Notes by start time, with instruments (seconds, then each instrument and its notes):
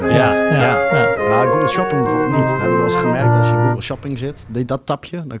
0.00 tuba C4, trombone G#4, horn D#5, trumpet G#5
0.58 tuba C#4, horn C#5, trumpet F5
0.89 trombone A#4
1.16 tuba G#3, trombone F4, horn C5, trumpet D#5
1.45 tuba A#3, trumpet C#5
1.73 tuba F#3, trombone F#4, horn A#4
2.04 tuba D#3, trumpet C5
2.31 tuba C3, trombone D#4, horn A4
2.46 horn G4
2.59 tuba F3, trombone C4, horn A4
2.91 trombone F4
3.03 trombone D#4
3.19 tuba A#2, trombone D4, horn F4, trumpet A#4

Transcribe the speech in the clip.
pagina. Ja, ja. Ja, ja. Google Shopping bijvoorbeeld niet. Daar heb ik wel eens gemerkt als je in Google Shopping zit, dat tapje, dan